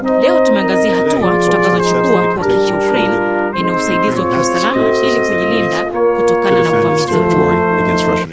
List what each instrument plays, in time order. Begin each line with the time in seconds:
0.00 tuba C4, trombone D#4, horn C5, trumpet D#5
0.61 horn A#4
1.20 tuba F3, trombone F4, horn G#4, trumpet D5
1.78 trombone D#4, trumpet C5
2.36 tuba G3, trombone D4, horn G4, trumpet A#4
2.95 horn F4
3.52 tuba G#3, trombone C4, horn D#4, trumpet C5
4.15 horn F4, trumpet C#5
4.72 tuba A3, horn F#4, trumpet D#5
5.30 horn F4
5.91 trombone A#3, tuba A#3, trumpet C#5
7.07 tuba F3, trombone A3, trumpet C5
7.68 horn D#4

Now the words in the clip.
Leo tumeangazia hatua tutakazochukua kuhakikisha Ukraine ina usaidizi wa kiusalama ili kujilinda kutokana na uvamizi huo.